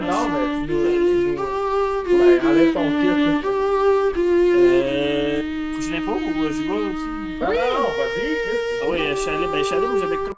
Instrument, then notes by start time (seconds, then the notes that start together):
viola
0.00 D4
0.67 F4
1.36 G4
2.05 F4
2.40 E4
2.76 D4
3.43 G4
4.15 F4
4.84 D#4
7.57 A#4
8.97 G4